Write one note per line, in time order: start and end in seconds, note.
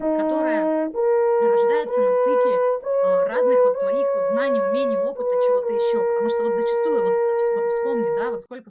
0.00 0.92 D#4
0.94 1.86 A#4
1.86 2.80 B4
2.83 3.29 C#5
3.32 3.74 B4
3.74 5.14 C#5
5.15 5.62 B4
5.62 8.43 A#4